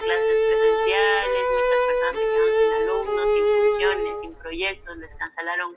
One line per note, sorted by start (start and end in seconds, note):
0.00 1.22 A4
1.22 2.13 B4
2.14 3.04 A4
3.04 4.27 G#4